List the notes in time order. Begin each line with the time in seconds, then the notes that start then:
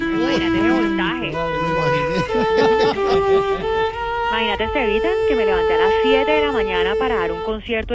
0.00 E4
1.32 B4
2.27 A4
2.95 G4
3.61 A4
3.93 A#4
4.58 A4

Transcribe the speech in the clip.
Imagínate ese voltaje. me lo imaginé. Imagínate, Estevitan, que me levanté a las 7 de la mañana para dar un concierto